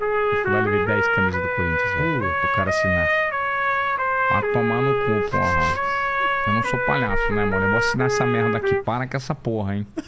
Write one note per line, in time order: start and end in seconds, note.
0.00 0.44 G#4
0.45 0.66 F#4
0.66 0.86 G#4
0.86 1.30 A#4
1.32 2.20 B4
2.20 2.65 C#5
2.66 3.31 D#5
3.31 3.97 C#5
3.98 4.42 C5
4.42 5.31 G#4
5.32 5.75 C5
5.75 6.63 C#5
6.63 7.08 B4
7.09 7.31 A#4
7.31 7.51 G#4
7.51 7.95 A#4
7.99 8.62 G#4
8.62 8.84 G4